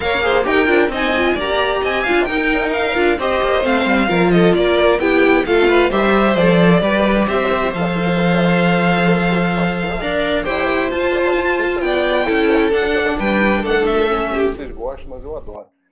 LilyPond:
<<
  \new Staff \with { instrumentName = "violin" } { \time 4/4 \tempo 4 = 132 f''4 g''4 gis''4 ais''4 | gis''4 g''4 f''4 dis''4 | f''4. dis''8 d''4 g''4 | f''4 e''4 d''2 |
e''4 f''2.~ | f''2. g''4 | a''2 g''2 | fis''4 g''4 fis''8 e''4. | }
  \new Staff \with { instrumentName = "violin" } { \time 4/4 cis''8 c''8 ais'4 dis''4 d''4 | dis''8 f''8 ais'2 c''4~ | c''4 ais'8 a'8 ais'4 g'4 | a'8 b'8 c''2 b'4 |
c''1~ | c''2 d''4 c''4~ | c''2 d''4 a'4~ | a'4 b'4 a'4. g'8 | }
  \new Staff \with { instrumentName = "viola" } { \time 4/4 ais'8 gis'8 g'8 f'8 dis'8 f'8 g'4~ | g'8 f'8 dis'4. f'8 g'4 | c'4 f'2 e'4 | f'4 g'4 a'4 g'4~ |
g'4 a'2.~ | a'2 ais'4 g'4 | f'2. e'4 | d'2. cis'4 | }
  \new Staff \with { instrumentName = "cello" } { \time 4/4 ais4 dis'8 d'8 c'4 ais4 | c'8 d'8 dis'4. d'8 c'8 ais8 | a8 g8 f4 ais4 b4 | a4 g4 f4 g4 |
c'4 f2.~ | f2 d'4 e'4 | f'2 b4 cis'4 | d'4 g4 a2 | }
>>